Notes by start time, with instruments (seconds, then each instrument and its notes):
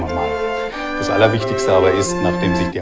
0.00 cello A3, viola A4, saxophone C5
0.07 violin F5
0.71 cello B3, viola D4, saxophone D5, violin G5
1.37 cello C4, viola G4, saxophone C5, violin E5
2.04 cello F3, viola F4, violin A5
2.43 viola E4